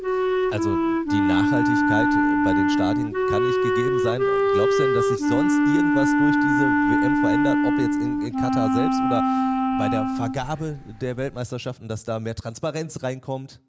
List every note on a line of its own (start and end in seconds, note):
0.00 0.52 F#4
0.53 1.04 E4
1.04 3.11 D4
3.11 4.14 F#4
4.16 5.18 G4
5.18 8.29 D4
8.30 10.37 C4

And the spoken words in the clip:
Also die Nachhaltigkeit bei den Stadien kann nicht gegeben sein. Glaubst du denn, dass sich sonst irgendwas durch diese WM verändert, ob jetzt in, in Katar selbst oder bei der Vergabe der Weltmeisterschaften, dass da mehr Transparenz reinkommt?